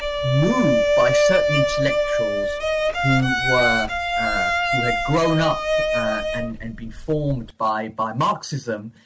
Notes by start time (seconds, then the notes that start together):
0.00 D5
2.60 D#5
2.94 F5
3.22 F#5
3.89 F5
5.20 D#5